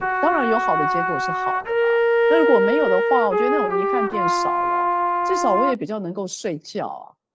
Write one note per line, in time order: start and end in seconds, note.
0.00 1.65 F#4
1.65 3.30 A#4
3.30 3.70 G#4
3.70 4.11 G4
4.11 5.75 F4